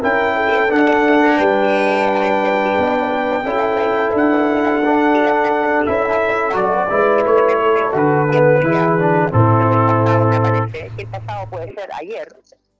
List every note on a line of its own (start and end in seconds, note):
0.00 0.71 C#4
0.00 0.68 E4
0.00 0.34 A#4
0.00 0.71 G5
0.35 1.37 A4
0.68 3.44 D4
0.68 1.39 D4
0.68 1.37 F#5
1.37 2.77 G3
1.37 3.44 B4
1.37 4.13 G5
2.78 3.43 B3
3.43 4.12 C#4
3.43 4.82 E4
3.43 6.89 A4
4.13 5.85 D4
4.13 5.86 F#5
4.85 5.86 D4
5.86 6.55 C#4
5.86 6.53 E4
5.86 6.55 E5
6.53 6.89 F#3
6.53 6.87 F#4
6.53 7.24 D5
6.89 7.25 G#3
6.89 7.92 E4
6.89 7.58 B4
7.25 7.93 A3
7.25 7.94 C#5
7.58 8.62 A4
7.92 8.61 D3
7.92 8.26 F#4
7.92 9.32 B4
8.31 8.63 B3
8.61 9.30 E3
8.61 8.98 E4
8.61 9.32 G#4
8.98 9.30 D4
9.30 10.71 A2
9.30 10.68 C4
9.30 10.70 E4
9.30 10.70 A4